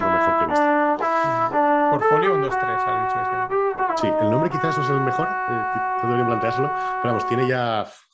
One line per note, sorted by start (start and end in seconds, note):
0.00 0.49 E4
0.49 0.99 D4
1.01 1.51 E4
1.52 2.00 D4
2.00 2.23 A4
2.23 2.48 G4
2.50 3.50 F#4
3.50 3.75 G4
3.78 3.89 F#4
3.89 4.00 E4
4.00 4.50 D#4
4.50 7.50 F#4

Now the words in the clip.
lo mejor que he visto. Portfolio 123, has dicho que se llama. Sí, el nombre quizás no es el mejor, eh, quizás debería planteárselo, pero vamos, tiene ya,